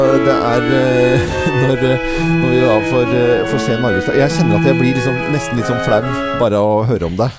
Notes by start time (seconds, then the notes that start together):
0.00 C#4 E4 A4 E5
0.43 D4 F#5
0.63 E4
0.84 F4 B4 G#5
1.27 D#4 F#4 C5 A5
1.51 B4
1.72 E4 G#5
2.17 E3
2.59 E4
2.79 D#4
3.01 C#4 C#5
3.20 B3
3.43 A3 F#5
3.85 B3 D#4 B4
4.29 E3 E4 G#5
4.95 F#4
5.14 E4 G#4
5.36 C#5
5.57 C4 D#5 F#5
5.99 C#4 C#5 E5